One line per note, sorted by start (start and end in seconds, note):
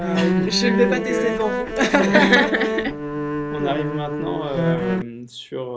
0.00 0.48 F#3
0.49 0.94 G3
0.94 1.41 A3
1.41 1.65 B3
1.69 1.92 A3
1.92 2.38 G3
2.38 2.86 A3
2.88 4.54 D3
4.54 4.78 E3
4.79 5.02 F#3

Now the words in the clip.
un. je ne vais pas tester euh, devant vous. On arrive maintenant euh, sur.